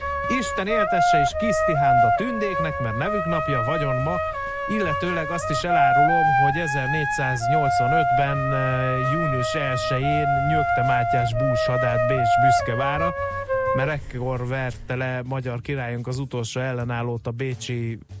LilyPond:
\new Staff \with { instrumentName = "flute" } { \time 4/4 \tempo 4 = 138 cis''4. dis''8 f''4 dis''4 | f''4 cis''2 dis''4~ | dis''2 cis''2~ | cis''8 dis''8 f''4 g''4 gis''4~ |
gis''4 f''2 dis''4~ | dis''2. f''4~ | f''2 dis''2 | f''4 cis''2 c''4 | }